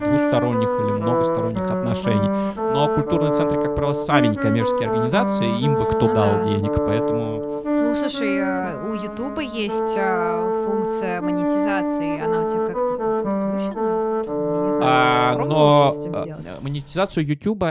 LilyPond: \new Staff \with { instrumentName = "bassoon" } { \time 4/4 \tempo 4 = 118 d'4 b4 e4 fis4 | g4 a4 d2 | d'8 cis'8 b8 a8 g4 a4~ | a4 d2 d'4 |
cis'4 gis2 a4~ | a2 d'2 | a4 b8 a8 g4 a4 | d1 | }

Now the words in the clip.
двусторонних или многосторонних отношений. Но культурные центры, как правило, сами некоммерческие организации, им бы кто ну дал да. денег, поэтому... Ну, слушай, э, у Ютуба есть э, функция монетизации, она у тебя как-то подключена? Я не знаю, а, но монетизацию Ютуба